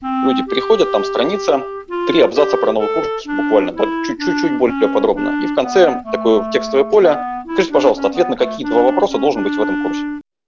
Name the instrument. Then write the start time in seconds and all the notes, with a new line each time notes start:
clarinet
0.01 C4
0.46 G4
1.88 F4
2.32 G4
2.76 A4
3.25 D4
3.74 E4
4.16 D4
4.62 C#4
5.13 D4
5.59 B3
6.03 A3
7.00 B3
7.45 E4
7.68 D4
7.93 C#4
8.12 B3
8.36 A3
8.60 D4
9.07 C#4
9.32 D4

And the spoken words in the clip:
Люди приходят, там страница, три абзаца про новый курс буквально, да, чуть-чуть более подробно. И в конце такое текстовое поле. Скажите, пожалуйста, ответ на какие два вопроса должен быть в этом курсе?